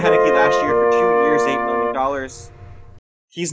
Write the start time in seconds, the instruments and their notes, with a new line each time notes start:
0.00 tuba A3, trombone F4, horn C5, trumpet D#5
0.66 tuba A#3, horn A#4, trumpet D5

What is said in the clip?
Heinicke last year for two years, eight million dollars. He's